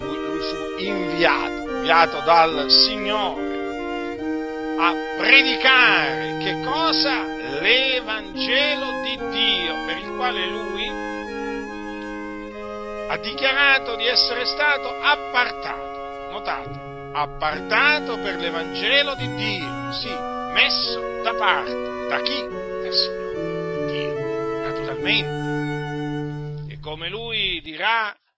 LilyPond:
<<
  \new Staff \with { instrumentName = "violin" } { \time 4/4 \tempo 4 = 72 dis''4 f''4 g''4 dis''4 | f''4 g''2.~ | g''2 gis''4 g''4 | gis''2. dis''4 |
f''1~ | f''4 fis''2.~ | fis''4 cis''4 d''4 cis''4 | d''4 e''4 fis''2 | }
  \new Staff \with { instrumentName = "viola" } { \time 4/4 ais'2 d''4 c''4 | ais'1~ | ais'2 c''4 cis''4~ | cis''4 c''8 ais'8 c''2 |
cis''1~ | cis''4 ais'2 b'8 cis''8 | d''4 cis''4 b'4 a'4~ | a'1 | }
  \new Staff \with { instrumentName = "clarinet" } { \time 4/4 g'4 f'4 ais'4 g'8 gis'8 | g'8 f'8 dis'2.~ | dis'2. cis'8 dis'8 | f'4 dis'8 cis'8 dis'4 gis'4~ |
gis'1~ | gis'4 cis'2 d'8 cis'8 | b4 fis'2.~ | fis'4 e'4 d'2 | }
  \new Staff \with { instrumentName = "tuba" } { \time 4/4 dis'4 d'4 c'8 ais8 c'4 | d'4 dis'2 dis4 | dis'4 cis'4 c'4 ais4 | gis1 |
cis'1 | cis4 fis2 b,4 | b4 ais4 b4 fis4 | e8 d8 cis4 d2 | }
>>